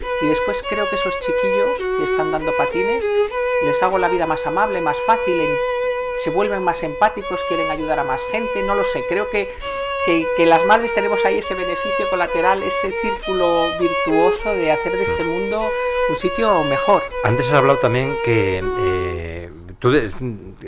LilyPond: \new Staff \with { instrumentName = "violin" } { \time 4/4 \tempo 4 = 100 b'4 cis''4 b'4 fis'4 | b'8 ais'8 gis'8 b'4 ais'8 b'4~ | b'1 | cis''4 b'2. |
cis''4 b'4 ais'4 cis''4~ | cis''8 b'8 cis''8 ais'8 dis''4 cis''8 gis'8 | ais'2 b'4 cis''4~ | cis''8 b'4. ais'4 fis'4 | }